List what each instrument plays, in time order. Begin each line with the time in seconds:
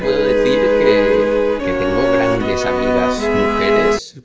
0.00 cello G#3, viola D#4, violin G#4 B4
1.59 cello A#3, viola C#4, violin F#4 C#5
2.39 viola B3, cello B3, violin D#5
3.16 cello G#3, violin G#4 E5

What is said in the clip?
puedo decir que, que tengo grandes amigas mujeres,